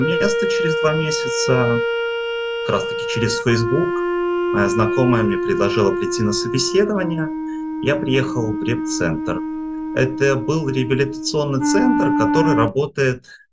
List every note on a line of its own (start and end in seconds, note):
0.00 3.46 A#4
3.47 6.92 F4
6.92 11.54 D#4
11.56 12.68 D4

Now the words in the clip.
место через два месяца, как раз таки через Facebook. Моя знакомая мне предложила прийти на собеседование. Я приехал в реп-центр. Это был реабилитационный центр, который работает